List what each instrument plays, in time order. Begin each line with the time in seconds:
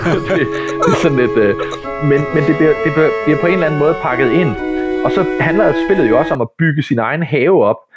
0.00 tuba C#3, viola E4 G#4, trumpet C#5
1.82 tuba C#4, viola G#4 C#5, trumpet E5
2.29 tuba B3
2.73 tuba A3, viola A4
3.21 tuba G#3
3.64 tuba F#3, trumpet F#5
4.10 tuba E4, viola G#4
4.55 tuba D#4, viola F#4 B4
5.46 viola E4, tuba E4, trumpet G#5
5.92 viola D#4, tuba D#4
6.15 tuba E4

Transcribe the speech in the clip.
det, det er sådan lidt, øh, men men det, bliver, det bliver på en eller anden måde pakket ind. Og så handler spillet jo også om at bygge sin egen have op.